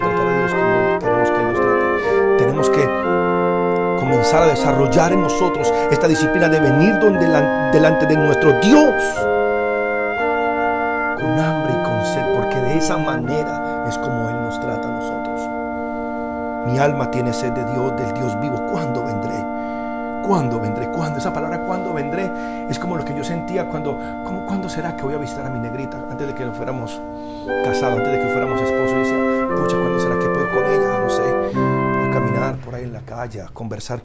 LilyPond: <<
  \new Staff \with { instrumentName = "trumpet" } { \time 4/4 \tempo 4 = 59 c''4 d''4. dis''8 f''4~ | f''2 g''4 gis''4 | g''4 f''2 g''4~ | g''4 f''2.~ |
f''1~ | f''1~ | f''2. g''8 f''8 | e''4 d''2 c''4 | }
  \new Staff \with { instrumentName = "horn" } { \time 4/4 gis'8 g'8 f'4 g'4 a'4 | ais'2. c''4 | g'4 c''4 ais'2~ | ais'1~ |
ais'1~ | ais'1~ | ais'2. g'4~ | g'4 a'4 g'8 f'8 e'4 | }
  \new Staff \with { instrumentName = "trombone" } { \time 4/4 f'8 dis'8 d'8 c'8 ais8 c'4. | d'8 dis'8 f'8 d'8 dis'2~ | dis'2 d'4 dis'4~ | dis'4 d'2.~ |
d'1~ | d'1~ | d'1 | c'2 b4 g4 | }
  \new Staff \with { instrumentName = "tuba" } { \time 4/4 f4 ais8 gis8 g4 f4 | ais8 c'8 d'8 ais8 dis'8 d'8 c'4 | ais4 gis4 ais4 dis8 f8 | g8 dis8 ais2.~ |
ais1~ | ais1~ | ais2. b4 | c'4 f4 g4 c4 | }
>>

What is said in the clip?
tratar a Dios como él, queremos que Él nos trate. Tenemos que comenzar a desarrollar en nosotros esta disciplina de venir delante de nuestro Dios con hambre y con sed, porque de esa manera es como Él nos trata a nosotros. Mi alma tiene sed de Dios, del Dios vivo. ¿Cuándo vendré? ¿Cuándo vendré? ¿Cuándo? Esa palabra ¿cuándo vendré? Es como lo que yo sentía cuando, ¿cuándo será que voy a visitar a mi negrita? Antes de que nos fuéramos casado, antes de que fuéramos esposos, yo decía, pucha, ¿cuándo será que puedo ir con ella? No sé, a caminar por ahí en la calle, a conversar